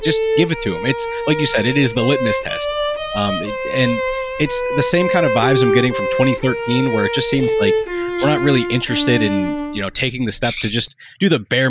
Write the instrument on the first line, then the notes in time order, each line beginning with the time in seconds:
violin
0.00 A4
0.50 A#4
1.95 C5
2.48 D5
2.96 D#5
3.45 C5
4.44 B4
4.94 C5
5.40 G4
5.89 C5
6.41 A#4
7.39 A4
7.86 F4
8.87 D4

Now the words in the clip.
Just give it to him. It's like you said, it is the litmus test. Um, it, and it's the same kind of vibes I'm getting from 2013, where it just seems like we're not really interested in you know taking the step to just do the bare